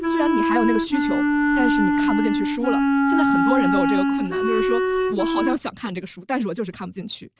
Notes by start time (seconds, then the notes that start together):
0.00 E4
0.90 D4
2.59 C#4
4.29 F#4
5.15 E4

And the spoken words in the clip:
虽然你还有那个需求，但是你看不进去书了。现在很多人都有这个困难，就是说我好像想看这个书，但是我就是看不进去。